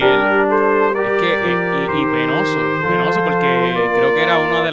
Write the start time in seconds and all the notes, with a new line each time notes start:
0.00 G3 D4 G4 A#4
0.48 A4 C5
0.94 G4 A#4 D5
1.42 F3
1.88 D#3 C5
2.79 F3 F4 A4
3.75 A#3 A#4 D5